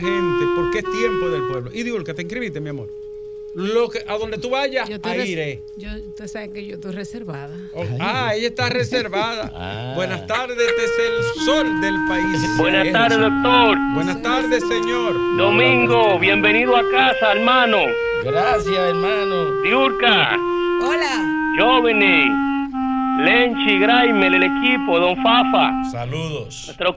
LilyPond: \new Staff \with { instrumentName = "clarinet" } { \time 4/4 \tempo 4 = 74 f'4 fis'4 gis'2~ | gis'1~ | gis'1~ | gis'4 ais'4 dis'2 |
cis'4. dis'8 f'2 | dis'8 g'8 c''4 ais'8 gis'8 g'4~ | g'4 f'4 dis'4 cis'4 | c'4 cis'2 c'4 | }